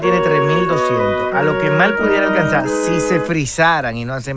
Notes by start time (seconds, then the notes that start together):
0.00 A#3 F#4 C#5
0.66 B3 D#5
0.98 B4
1.31 F#3 A#4 C#5
1.96 G3 D#4 D#5
2.64 G#3 G#4 B4